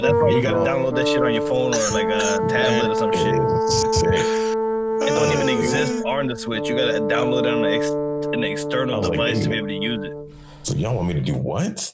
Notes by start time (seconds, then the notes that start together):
0.00 A#3
0.42 E3
0.89 D3
1.87 A3
6.51 D3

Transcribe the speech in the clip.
That's right. You gotta download that shit on your phone or like a tablet or some shit. sick. It don't even Uh, exist on the Switch. You gotta download it on an, ex- an external was like, device to be able to use it. So y'all want me to do what?